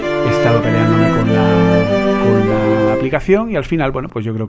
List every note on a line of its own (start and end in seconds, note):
0.00 0.65 D3
0.00 0.95 D4
0.00 0.61 F4
0.00 0.62 D5
0.62 1.24 E3
0.62 1.26 E4
0.62 1.24 E5
0.95 1.84 C4
1.24 1.85 F3
1.24 1.86 A4
1.24 2.46 D5
1.84 2.46 G3
1.84 2.45 B3
1.84 3.08 G4
2.46 3.07 C3
2.46 3.10 E4
2.46 3.07 C5